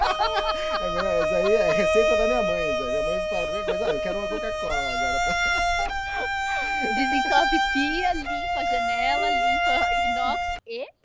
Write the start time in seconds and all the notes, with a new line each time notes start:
0.03 D#5
4.70 F5
5.88 G5
8.25 F5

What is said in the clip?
é, isso aí é receita da minha mãe. Aí. Minha mãe fala qualquer coisa, ah, eu quero uma Coca-Cola agora. Desentope pia, limpa a janela, limpa inox e